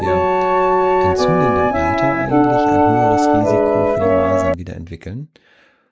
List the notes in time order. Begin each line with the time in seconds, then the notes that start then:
0.00 F#3 F#4 C#5 A5
1.16 B3 D5 G#5
1.70 C#4 E4 E5
2.27 D4 A4 F#5
3.42 G#3 B4 E5
3.98 A#3 C#4 C#5